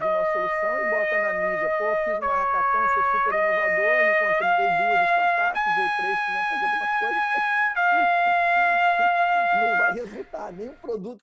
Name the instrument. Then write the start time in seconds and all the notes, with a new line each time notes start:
trumpet
0.00 D#5
2.21 C#5
3.31 D#5
4.41 F5
5.54 G#5
7.75 F5